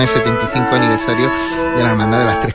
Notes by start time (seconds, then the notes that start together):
0.01 A3 A4 C#5 E5
0.24 B3 B4
0.46 C#4 E4 A4 F#5
0.74 D4 G#5
0.98 E4 C#5 A5
1.49 E3 B4
1.97 A3 C#5 G5